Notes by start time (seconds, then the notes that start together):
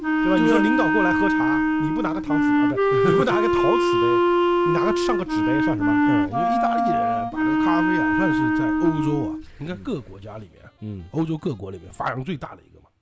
0.00 D#4
2.25 D4
2.74 G4
3.27 F4
5.24 D#4
5.76 D4
6.28 A#3
7.32 D#4